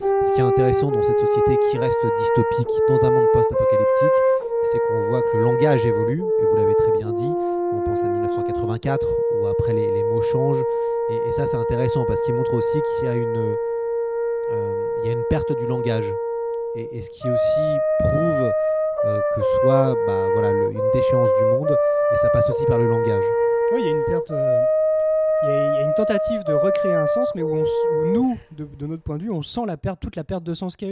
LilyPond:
\new Staff \with { instrumentName = "horn" } { \time 4/4 \tempo 4 = 68 g'4 gis'4 ais'4 a'4 | c''4 ais'2 a'4 | f'2 ais'2~ | ais'1~ |
ais'2.~ ais'8 dis''8~ | dis''4. d''8 c''8 ais'4 c''8~ | c''8 d''4 ais'2 dis''8~ | dis''2 d''4 ais'4 | }